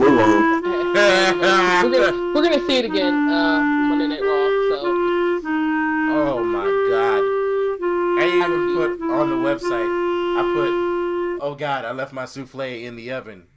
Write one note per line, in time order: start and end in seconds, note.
0.01 0.60 E4
0.60 2.85 F4
2.86 2.99 D#4
2.99 4.18 D4
4.18 4.78 G4
4.81 5.41 F4
5.41 6.31 D#4
6.33 6.61 F4
6.61 7.78 G4
7.78 8.97 F4
8.97 9.57 E4
9.61 11.39 F4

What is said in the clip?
Move on. we're, gonna see, we're, gonna, see it again uh, Monday Night Raw. So Oh my god! I even refuse. put on the website. I put, "Oh god, I left my souffle in the oven.